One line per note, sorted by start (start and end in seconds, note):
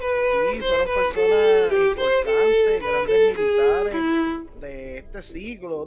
0.00 0.55 B4
0.61 0.85 C5
0.85 1.13 B4
1.15 1.69 A4
1.69 1.97 G4
1.97 2.24 C5
2.25 2.80 A4
2.81 3.06 B4
3.06 3.34 A4
3.36 3.91 G#4
3.92 4.47 E4